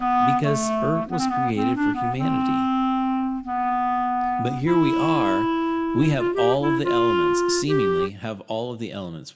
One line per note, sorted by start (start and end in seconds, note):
0.00 0.42 B3
0.42 1.07 A3
1.09 1.18 B3
1.18 1.29 C4
1.29 1.50 B3
1.54 1.75 C4
1.75 1.94 D4
1.94 2.15 B3
2.16 3.44 C4
3.44 4.62 B3
4.64 6.15 E4
6.15 6.34 F4
6.34 6.55 G4
6.59 6.81 E4
6.81 7.65 F4
7.65 8.08 G4